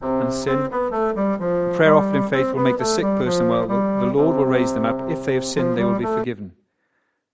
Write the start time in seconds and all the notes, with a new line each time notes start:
0.01 C3
0.46 C4
0.71 B3
0.90 A3
1.15 G3
1.39 F3
1.84 G3
2.33 C4
2.55 B3
2.78 A3
3.00 G3
3.24 F3
3.67 G3
4.16 C3
5.55 F3
5.77 G3
6.02 A3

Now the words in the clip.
and sin. The prayer offered in faith will make the sick person well. The, Lord will raise them up. If they have sinned, they will be forgiven.